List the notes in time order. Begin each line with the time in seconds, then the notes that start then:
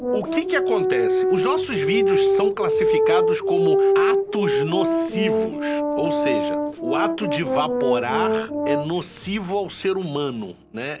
0.00 B3
0.23 E4
0.41 F#4
1.71 G4
2.56 A4
3.40 G4
4.27 G#4
4.66 E4
5.09 A3
5.49 D4
6.77 E4
7.20 D4
7.42 C4
7.62 B3
8.05 A3
8.48 D4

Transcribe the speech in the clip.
O que que acontece? Os nossos vídeos são classificados como atos nocivos, ou seja, o ato de vaporar é nocivo ao ser humano, né?